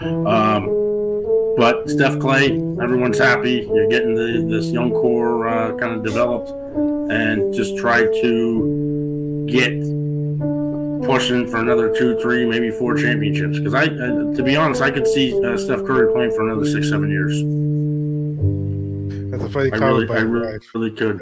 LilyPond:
\new Staff \with { instrumentName = "tuba" } { \time 4/4 \tempo 4 = 98 e8 fis8 gis4 a4 d4 | e8 fis8 gis4 a4 e4 | a4 b4 cis'4 d'4 | g4 a4 d2~ |
d4 d'4 b4 a4~ | a4 d2 d'8 cis'8 | b8 a8 g4 a4 d4~ | d2 g,2 | }